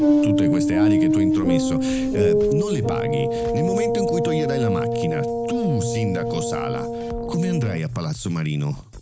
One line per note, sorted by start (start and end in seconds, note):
0.00 0.71 D4
0.71 1.41 D#4
1.44 2.12 C4
2.12 2.82 G#3
2.84 7.78 A#3